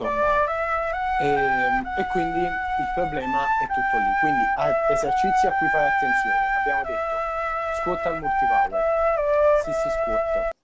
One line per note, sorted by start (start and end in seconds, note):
0.03 0.47 D5
0.47 0.92 E5
0.92 1.36 F#5
1.36 1.82 G5
1.84 3.20 F#5
3.20 3.66 A5
3.68 4.57 G5
4.57 5.03 E5
5.04 5.49 F#5
5.49 6.84 G5
6.84 8.21 E5
8.22 8.68 G5
8.71 9.16 E5
9.16 9.62 D5
9.63 10.52 E5